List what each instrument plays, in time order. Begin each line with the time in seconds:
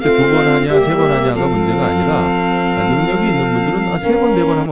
0.00 tuba A3, viola C4, saxophone F4, violin F5
0.67 tuba G3, viola A#3, saxophone G4, violin E5
1.32 tuba F3, viola C4, saxophone A4, violin F5
3.99 tuba A#3, viola C#4, saxophone A#4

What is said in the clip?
때두번 하냐 세번 하냐가 문제가 아니라 아, 능력이 있는 분들은 아, 세번네번 하면